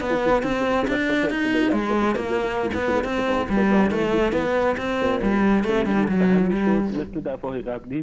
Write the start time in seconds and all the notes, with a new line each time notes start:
0.00 B3
0.42 C4
0.87 D4
1.30 D#4
1.72 G#3
2.15 A#3
2.74 B3
3.04 C4
3.49 G3
3.91 A3
4.32 B3
4.77 C4
5.22 G3
5.63 A3
5.85 G3
6.08 F#3
6.50 G3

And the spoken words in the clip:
خصوص تو دو قسمت ابتدایی اطراف سریال شروع شده اتفاق افتاد و اونم این بود که سیدی متهم می‌شد مثل دفعه قبلی